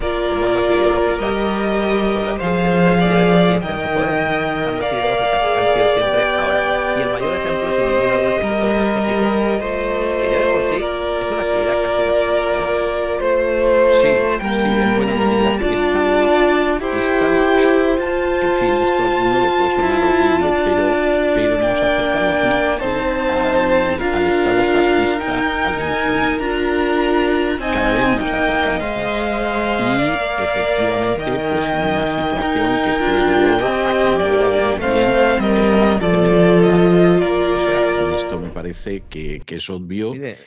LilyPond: <<
  \new Staff \with { instrumentName = "violin" } { \time 4/4 \tempo 4 = 50 d''4 dis''4 f''4 g''4 | f''4 g''4 dis''2~ | dis''4 d''2 c''4 | g''8 ais''8 a''4 g''4 a''4~ |
a''2 g''4 a''4 | f''4 g''8 gis''8 ais''4 gis''8 g''8 | f''2 g''2~ | g''4 f''8 dis''8 d''8 dis''8 d''4 | }
  \new Staff \with { instrumentName = "violin" } { \time 4/4 ais'2 c''8 d''8 dis''4 | d''2 c''4 ais'4 | c''4 ais'2 c''4 | ais'4 d''4 c''2~ |
c''4 d''2 c''4 | ais'2. dis''4~ | dis''4 d''4 dis''4 ais'4 | dis''8 d''8 c''8 ais'8 a'4 ais'4 | }
  \new Staff \with { instrumentName = "viola" } { \time 4/4 f'4 g'4 gis'4 ais'4~ | ais'8 gis'8 g'2. | f'1 | ais4 f'4 g'4 f'4~ |
f'2 d'4 dis'4 | f'4 dis'4 f'4 dis'4 | c''4 ais'2 dis'8 f'8 | g'4 c'4 f'2 | }
  \new Staff \with { instrumentName = "cello" } { \time 4/4 ais4 g4 f4 dis4 | ais4 b4 c'4 g4 | a4 ais2 a4 | g4 d'4 e'4 f'4~ |
f'8 e'8 d'4 ais4 c'4 | d'4 dis'4 d'4 c'8 ais8 | gis4 ais4 dis4 dis'8 d'8 | c'8 ais8 a8 g8 f4 ais4 | }
>>